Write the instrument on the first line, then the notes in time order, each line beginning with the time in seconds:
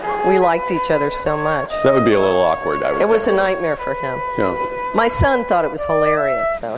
flute
0.02 G#4
0.41 B4
1.25 C#5
1.69 D#5
2.10 C#5
3.78 B4
5.77 D5
6.16 E5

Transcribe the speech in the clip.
We liked each other so much. that would be a little awkward? I would. It was a nightmare for him. Yeah. My son thought it was hilarious, though.